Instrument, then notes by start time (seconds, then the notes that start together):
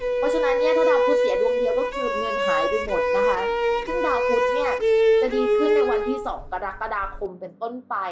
violin
0.00 B4
1.92 C#5
2.89 B4
3.37 A#4
3.86 B4
4.79 A4
5.30 G#4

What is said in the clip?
เพราะฉะนั้นเนี่ยถ้าดาวพุธเสียดวงเดียวก็คือเงินหายไปหมดนะคะซึ่งดาวพุธเนี่ย จะดีขึ้นในวันที่ 2 กรกฎาคมเป็นต้นไป